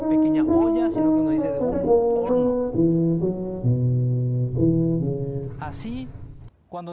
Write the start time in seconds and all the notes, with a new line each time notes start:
0.00 D#4
0.47 E4
0.95 D#4
1.37 C#4
1.59 B3
1.71 C#4
1.86 A#3
2.26 B3
2.74 E3
3.20 F#3
3.63 B2
4.57 E3
5.00 C#3